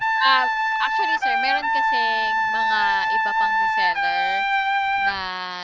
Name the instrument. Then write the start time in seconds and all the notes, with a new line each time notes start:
trumpet
0.00 A5
1.21 G5
1.61 A5
3.94 G5